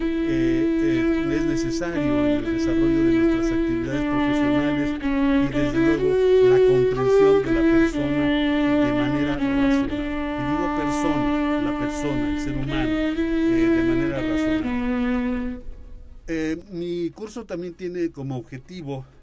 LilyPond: \new Staff \with { instrumentName = "viola" } { \time 4/4 \tempo 4 = 123 e'1 | d'4 e'2. | d'2~ d'16 cis'4 d'8 e'16~ | e'16 fis'2 g'4 e'8.~ |
e'16 d'2. cis'8.~ | cis'16 d'2.~ d'8.~ | d'2 dis'4 e'4~ | e'4 dis'4 b2 | }